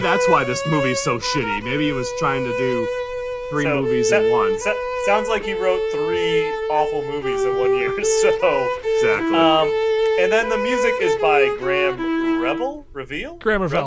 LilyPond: \new Staff \with { instrumentName = "violin" } { \time 4/4 \tempo 4 = 150 b'4 cis''2 b'8 ais'8 | b'1~ | b'4. a'2 b'8~ | b'4. a'2~ a'8~ |
a'2 g'2 | a'4 b'4 a'4 e'4 | a'2 b'4. a'8 | gis'4 fis'4 e'2 | }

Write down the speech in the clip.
that's why this movie's so shitty. Maybe he was trying to do three so- movies so- in one. so- sounds like he wrote three awful movies in one year. So Exactly. Um, and then the music is by Graham Revel. Reveal. Graham Revell.